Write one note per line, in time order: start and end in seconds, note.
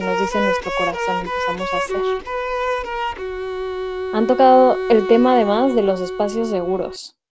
0.00 0.30 A#4
0.30 0.61 B4
0.63 0.92 C#5
0.92 1.23 A#4
1.25 1.57 B4
1.58 1.88 C#5
1.88 2.20 F#4
2.25 2.84 B4
2.84 3.15 A#4
3.17 6.96 F#4